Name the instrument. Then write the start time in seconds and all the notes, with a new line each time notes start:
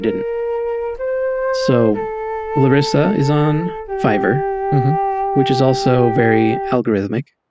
flute
0.00 A#4
0.98 C5
1.94 A4
3.87 G4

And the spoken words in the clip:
didn't so larissa is on fiverr Mhm. which is also very algorithmic